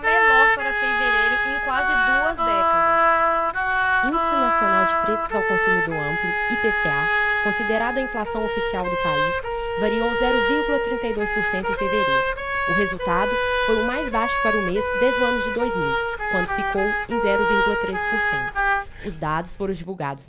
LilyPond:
\new Staff \with { instrumentName = "oboe" } { \time 4/4 \tempo 4 = 102 a'4 gis'2 fis'4 | e'2 fis'4 e'4~ | e'4 a'4 gis'2~ | gis'2 ais'4 c''4 |
ais'2. gis'8. ais'16 | c''4 cis''4 b'2 | cis''4 b'4. ais'4 gis'8 | g'8 gis'8 ais'4. gis'4 g'8 | }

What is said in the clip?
menor para fevereiro em quase duas décadas. Índice Nacional de Preços ao Consumidor Amplo, IPCA, considerado a inflação oficial do país, variou 0,32% em fevereiro. O resultado foi o mais baixo para o mês desde o ano de 2000, quando ficou em 0,13%. Os dados foram divulgados